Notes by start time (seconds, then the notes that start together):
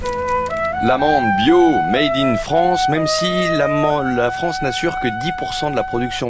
0.01 B4
0.49 E5
0.72 F#5
0.98 G5
1.46 F#5
1.95 E5
2.48 F#5
2.94 D#5
3.89 F#5